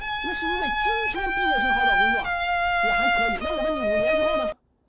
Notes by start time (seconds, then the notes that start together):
0.00 G#5
1.14 G5
2.24 F5
3.40 D#5